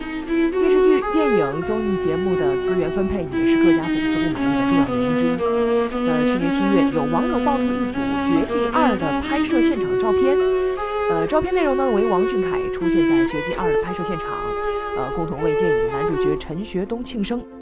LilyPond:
\new Staff \with { instrumentName = "viola" } { \time 4/4 \tempo 4 = 117 dis'8 e'8 fis'4 gis'4 fis'4~ | fis'2~ fis'8 e'4 dis'8~ | dis'8 cis'4 b4 ais4 b8~ | b8 cis'4 b2 cis'8~ |
cis'8 ais8 b8 cis'8 dis'8 e'8 fis'4~ | fis'4 gis'4 fis'2~ | fis'4 e'4 b'8 a'8 gis'4~ | gis'2 a'4 gis'8 fis'8 | }